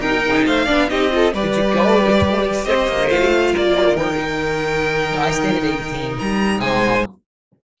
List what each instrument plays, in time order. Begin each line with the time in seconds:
0.00 cello D#4, viola D#4, violin A#4 G5
0.45 cello A3, violin C5 F5
0.65 cello B3, viola D4, violin D5
0.88 cello C4, viola D#4, violin G4 D#5
1.10 viola F4, violin A4
1.33 cello G3, viola G4, violin B4 D5
2.65 cello C4, violin C5 D#5
2.87 cello A#3
3.09 cello A3, viola F4, violin F5
3.52 cello A#3, violin A#4 D5
3.96 cello D#3, viola D#4, violin G5
6.18 cello G3, violin A#5
6.60 cello G#3, violin C5 G#5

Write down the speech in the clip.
You went. Did you go to 26? Were you at 18? Where were you? No, I stayed at 18. Um,